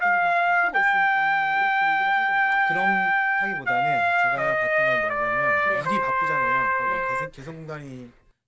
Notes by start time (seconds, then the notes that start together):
0.00 F5
0.73 G5
3.65 F5
4.37 D#5
5.09 D5
5.85 C5